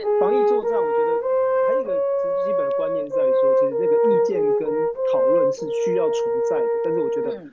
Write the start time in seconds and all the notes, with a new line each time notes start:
0.02 G#4
0.62 A#4
1.22 C5
1.85 C#5
3.10 C5
3.71 A#4
4.31 G#4
4.64 A#4
4.95 C5
5.58 A#4